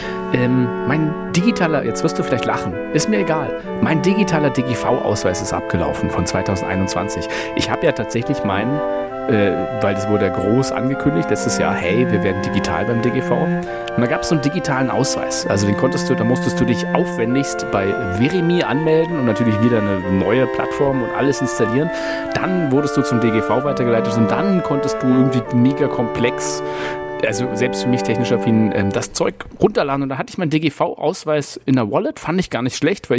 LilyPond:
<<
  \new Staff \with { instrumentName = "clarinet" } { \time 4/4 \tempo 4 = 66 fis'4. gis'8 a'4 b'4 | d''2 c''2~ | c''4 d''4 e''2 | f''4 gis''2 g''4~ |
g''4 a''2 f''4 | g''8 a''16 ais''2~ ais''16 a''4~ | a''8 g''8 f''4 e''2 | d''2 b'2 | }
  \new Staff \with { instrumentName = "flute" } { \time 4/4 cis'2 fis'4 e'4 | a'4 b'8 gis'8 a'2~ | a'4 g'2. | gis'8 ais'8 c''2 d''4 |
c''1 | ais'4 d''4 c''4. d''8 | e''4 d''2 cis''4 | a'2 g'2 | }
  \new Staff \with { instrumentName = "horn" } { \time 4/4 a4. b8 cis'4 b4 | fis'4 e'2.~ | e'4 d'4 c'2~ | c'4 f'2. |
e'4 f'2.~ | f'2 g'4 f'4 | e'4 a'4 ais'4 a'8 g'8 | fis'2 d'2 | }
  \new Staff \with { instrumentName = "cello" } { \time 4/4 fis2. gis4 | fis4 gis4 a2~ | a4 b4 c'2 | gis8 g8 f8 g8 gis8 f8 ais4 |
c'4 f2 a4 | ais4 d'4 e'4 f'4 | cis'4 d'4 g4 a4 | d2 g2 | }
>>